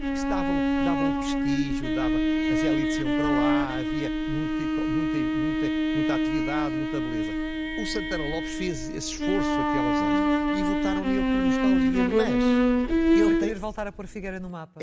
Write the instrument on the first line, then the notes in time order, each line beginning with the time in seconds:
viola
0.00 C#4
1.83 D#4
3.05 D4
3.68 D#4
9.19 D4
11.02 C4
11.94 B3
12.10 A3
12.25 B3
12.89 E4